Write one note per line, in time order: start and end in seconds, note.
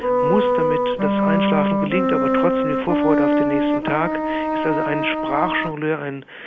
0.00 0.95 B3
0.98 1.89 G3
1.89 2.84 C4
2.87 3.82 D4
3.82 5.71 D#4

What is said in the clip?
muss, damit das Einschlafen gelingt, aber trotzdem die Vorfreude auf den nächsten Tag, ist also ein Sprachjongleur, ein,